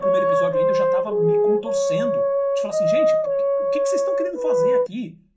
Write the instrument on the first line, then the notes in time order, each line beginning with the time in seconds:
horn
0.00 C#5
0.51 C5
1.08 G#4
1.62 C#5
2.70 D#5
3.24 C#5
4.34 B4